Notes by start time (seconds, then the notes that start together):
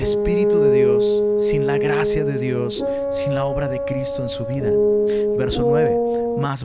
0.00 G#3
2.78 C#4
4.58 G#3
5.54 A#3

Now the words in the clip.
Espíritu de Dios, sin la gracia de Dios, sin la obra de Cristo en su vida. Verso 9, mas